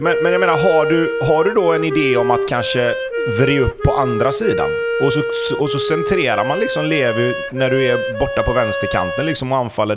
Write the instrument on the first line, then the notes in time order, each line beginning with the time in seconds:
clarinet
0.00 A#4
1.56 G#4
1.87 G4
2.52 C5
3.10 A#4
3.78 G#4
4.39 A#4
5.62 G#4
6.26 C5
6.88 C#5
7.55 C5
8.13 C#5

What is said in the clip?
Men, men jag menar, har du, har du då en idé om att kanske vrida upp på andra sidan? Och så, och så centrerar man liksom Levi när du är borta på vänsterkanten liksom och anfaller